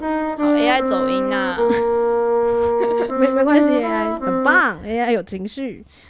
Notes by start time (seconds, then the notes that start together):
0.00 D#4
0.37 D4
0.77 C4
1.56 A#3
3.08 C4
3.46 D4
3.82 E4
4.20 C4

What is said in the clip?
好，AI 走音啊，没没关系，AI 很棒，AI 有情绪。